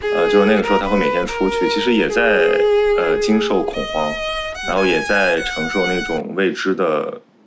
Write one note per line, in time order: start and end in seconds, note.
0.01 0.62 G#4
0.62 0.83 A#4
0.84 1.25 B4
1.27 2.07 A#4
2.07 3.73 G#4
3.73 4.54 D#5
4.54 4.75 F#5
4.77 5.36 G#5
5.36 6.19 F#5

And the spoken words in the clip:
呃，就是那个时候他会每天出去，其实也在呃经受恐慌，然后也在承受那种未知的